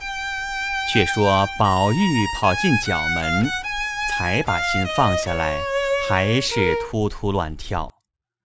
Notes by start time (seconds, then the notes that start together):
0.00 G5
1.64 A#5
2.43 G#5
2.85 F#5
3.22 F5
3.43 F#5
3.63 G#5
4.47 F5
4.84 D#5
5.26 C#5
6.49 A#4